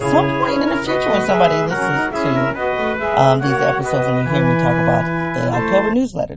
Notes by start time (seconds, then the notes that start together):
0.00 C#3 E4 G#4 C#5
0.41 C#4
0.66 A#4
0.84 B3 F#4 B4 D#5
1.05 A3
1.25 G#3 G#4 E5
1.68 F#3 C#4 A#4 F#5
1.93 D#4
2.11 C#4 E4 G#4 E5
2.35 A#4
2.54 B3 F#4 B4 D#5
2.78 A3
2.98 G#3 G#4 E5
3.39 A#3 F#4 C#5 F#5
3.81 B3 B4 D#5
4.23 E3 E4 G#5
5.52 A3 C5 A5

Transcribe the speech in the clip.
some point in the future, when somebody listens to um, these episodes and you hear me talk about the October newsletter,